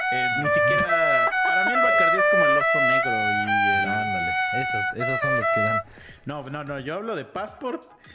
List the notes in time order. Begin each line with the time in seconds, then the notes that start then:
0.00 F#5
0.44 D5
0.87 E5
1.31 F#5
1.74 E5
2.17 D5
2.60 E5
3.03 F#5
3.47 G5
3.86 F#5
4.99 E5
5.21 D5
5.41 E5